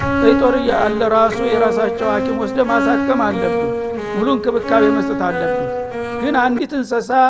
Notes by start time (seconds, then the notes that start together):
0.00 C#4
0.66 G#3
1.33 A#3
1.98 C4
2.64 C#4
3.31 A#3
3.97 G#3
4.62 C#4
5.29 B3
5.91 A#3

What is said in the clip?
በይጦር ያለ ራሱ የራሳቸው ሀኪም ወስደ ማሳከም አለብህ። ሙሉ እንክብካቤ መስጠት አለብህ። ግን አንዲት እንሰሳ